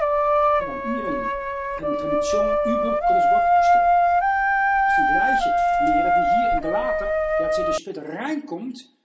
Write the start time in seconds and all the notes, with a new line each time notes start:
0.00 D5
0.60 C#5
1.81 D5
3.01 F5
4.21 G5
5.40 F5
6.60 D#5